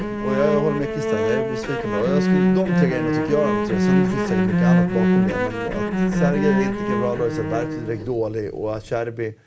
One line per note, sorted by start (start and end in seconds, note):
0.00 0.81 G#3
0.81 1.63 A3
1.66 1.83 A#3
1.83 2.04 G#3
2.05 2.66 F#3
2.68 2.88 F3
2.88 3.28 D#3
3.28 3.69 G#3
3.71 4.10 F#3
4.10 4.28 G#3
4.28 4.49 F#3
4.51 4.88 F3
4.88 5.29 F#3
5.31 5.50 B3
5.50 5.71 A#3
5.73 5.92 G#3
5.92 6.12 F#3
6.14 6.32 F3
6.32 6.73 G3
6.73 7.13 G#3
7.18 7.99 D#3